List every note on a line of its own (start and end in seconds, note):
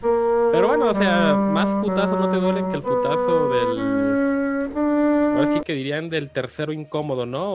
0.02 0.92 A#3
0.92 1.86 G3
1.86 2.80 F#3
2.83 3.75 B3
3.75 4.68 C#4
4.73 5.63 D4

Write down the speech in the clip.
Pero bueno, o sea, más putazos no te duelen que el putazo del. Ahora sí que dirían del tercero incómodo, ¿no?